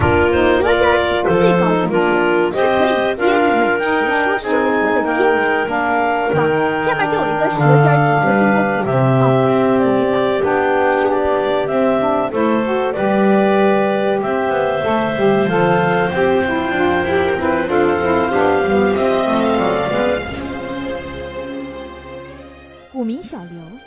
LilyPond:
<<
  \new Staff \with { instrumentName = "clarinet" } { \time 4/4 \tempo 4 = 95 ais'8 c''8 d''4 c''4 ais'4 | dis''4 f''4 g''4 gis''4 | g''4 f''4 g''2 | f''2 e''4. d''8~ |
d''8 g''4 d''4 e''4 c''8~ | c''8 d''2 e''4.~ | e''8 f''4 g''2~ g''8 | f''2 e''4 d''4 | }
  \new Staff \with { instrumentName = "clarinet" } { \time 4/4 f'4 ais'4 a'4 f'4 | c''4 ais'2 gis'4 | ais'1 | a'4 b'4 g'2~ |
g'2.~ g'8 a'8~ | a'8 b'2 c''4.~ | c''2.~ c''8 b'8 | a'4 g'4. a'4 b'8 | }
  \new Staff \with { instrumentName = "saxophone" } { \time 4/4 d'8 dis'8 f'4. dis'8 d'4 | g'4 f'4 dis'8 d'8 dis'4~ | dis'4 d'4 dis'4 d'4~ | d'2 c'2~ |
c'8 d'2 c'8 d'8 e'8 | fis'8 g'2. a'8 | g'8 a'4 g'8 e'8 f'8 g'8 e'8 | f'8 e'8 d'8 b8 c'4. b8 | }
  \new Staff \with { instrumentName = "double bass" } { \time 4/4 ais2 f4 ais4 | c'4 d'4 dis'4 c'4 | ais8 gis8 ais4 dis2 | d4 g4 c4 c'4~ |
c'8 b2 c'4 a8~ | a8 g2 c'8 b8 a8 | g8 f4 c'4 d'8 e'8 c'8 | d'8 c'8 b8 g8 c'8 a8 fis8 gis8 | }
>>